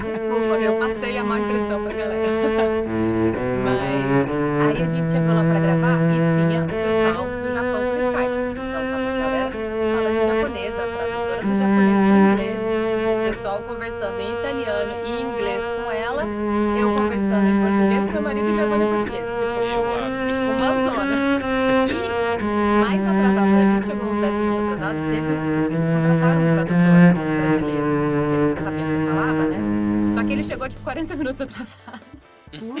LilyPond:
\new Staff \with { instrumentName = "cello" } { \time 4/4 \tempo 4 = 63 a4 gis4 a4 a,8 b,8 | cis8 d8 e2 a8 b8~ | b4 c'4 a4 ais4 | g4 a4 ais2~ |
ais4 gis4 g4 gis4 | ais4 c'4 cis'8 c'8 ais8 gis8 | g4 gis4 dis4 e4 | f8 dis8 d4 dis4 gis,4 | }